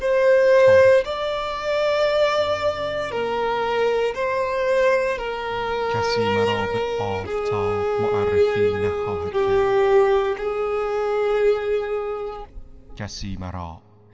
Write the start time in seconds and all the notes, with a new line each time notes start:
0.00 C5
1.04 D5
3.11 A#4
4.14 C5
5.18 A#4
7.25 G#4
9.32 G4
10.37 G#4